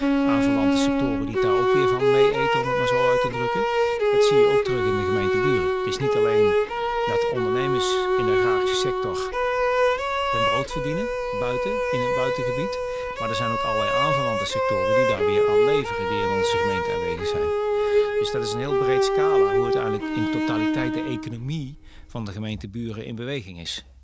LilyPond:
\new Staff \with { instrumentName = "violin" } { \time 4/4 \tempo 4 = 90 cis'2 fis'4 gis'8 ais'8 | b'4 ais'4 gis'4 fis'4~ | fis'4 gis'4 ais'4 fis'4~ | fis'2 b'4 cis''4 |
b'2.~ b'8. cis''16~ | cis''4.~ cis''16 c''4 gis'4 ais'16~ | ais'4.~ ais'16 gis'2~ gis'16 | g'2 dis'2 | }